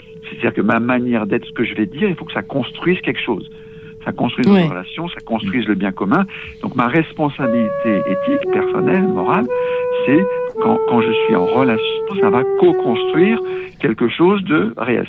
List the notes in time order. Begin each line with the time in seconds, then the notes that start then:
0.00 A4
7.37 C#5
8.42 F#4
9.46 B4
10.54 A4
12.12 G4
12.64 F#4